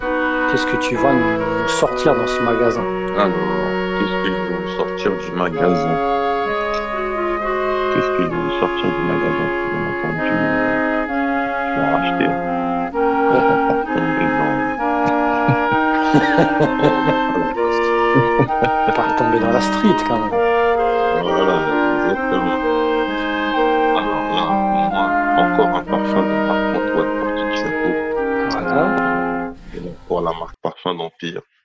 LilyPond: <<
  \new Staff \with { instrumentName = "flute" } { \time 4/4 \tempo 4 = 65 b'4. cis''8 dis''4 cis''4~ | cis''2 f''4 dis''4~ | dis''4 cis''2 dis''4 | f''2 g''4 gis''4~ |
gis''4 g''4 a''4 ais''4 | g''8 a''8 ais''4 f''4 g''4~ | g''4 gis''8 g''8 gis''8 g''8 f''4 | dis''4 c''4 ais'4 gis'4 | }
  \new Staff \with { instrumentName = "oboe" } { \time 4/4 fis'4 gis'8 ais'8 b'4 ais'4~ | ais'2 cis''2 | c''4 gis'2.~ | gis'2 ais'4 gis'4 |
ais'2 c''4 d''4 | ais'4 dis''4 d''8 c''8 ais'4 | c''2. f'4 | ais'4. gis'4 g'8 f'4 | }
  \new Staff \with { instrumentName = "clarinet" } { \time 4/4 dis'4 e'4 fis'2~ | fis'2 gis'4. fis'16 f'16 | fis'4 f'2 dis'4 | cis'4. c'8 cis'4 dis'4 |
ais4 dis'2 f'4 | dis'2 ais'8 gis'8 g'8 f'8 | dis'2. d'4 | dis'2~ dis'8 cis'8 c'4 | }
  \new Staff \with { instrumentName = "bassoon" } { \time 4/4 b4 e4 b,4 fis4~ | fis2 cis4 gis4~ | gis4 cis2 c'4 | cis'4 f4 ais4 c'4 |
d'4 dis'8 d'8 c'4 ais4 | dis'4 g8 gis8 ais4 dis'8 d'8 | c'8 ais8 gis8 ais8 gis8 g8 gis8 f8 | g4 gis4 dis4 f4 | }
>>